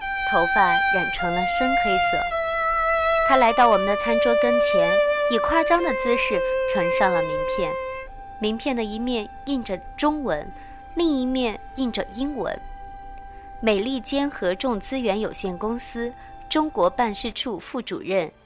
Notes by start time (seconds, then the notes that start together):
0.00 G5
1.17 F5
2.31 E5
3.47 D5
5.77 C5
8.07 G5